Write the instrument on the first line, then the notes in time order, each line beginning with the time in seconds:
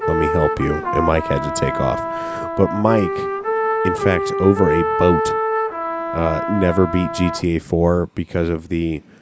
trombone
0.00 A4
0.59 G4
0.84 F4
1.14 E4
2.85 G4
3.43 A4
3.98 G4
4.56 A4
5.71 E4